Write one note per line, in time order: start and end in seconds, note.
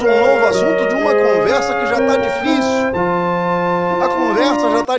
0.00 0.25 A#3
0.00 0.97 A#4
0.00 0.98 C#5
0.00 0.53 F5
0.25 0.49 G#3
0.52 0.98 F#3
0.52 1.49 D#5
0.98 1.46 G#3
0.98 1.94 G#4
0.98 1.47 C5
1.47 1.94 C#4
1.47 2.43 C#5
1.47 1.98 F5
1.94 2.18 C4
1.94 2.42 A#4
1.94 2.93 G5
2.19 2.44 A#3
2.44 2.92 C4
2.44 2.93 E4
2.44 4.37 C5
2.93 3.90 F3
2.93 4.85 F4
2.93 4.36 A5
3.90 4.14 F4
4.14 4.35 E4
4.35 4.84 D4
4.35 4.85 D5
4.35 4.84 A#5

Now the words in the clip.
um novo assunto de uma conversa que já está difícil. A conversa já está